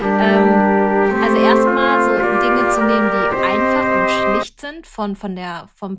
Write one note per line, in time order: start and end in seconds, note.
0.00 1.08 G3
0.00 1.09 D4
0.00 1.66 G4
0.00 1.12 A#4
1.08 2.19 A3
1.08 2.20 C4
1.14 2.22 C5
1.66 2.77 F4
2.21 3.33 A#3
2.21 4.43 G4
2.21 3.33 D5
2.79 3.31 A#4
3.31 4.43 C4
3.31 4.43 C5
3.31 4.43 D#5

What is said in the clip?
ähm, also erstmal so Dinge zu nehmen, die einfach und schlicht sind von, von der, vom,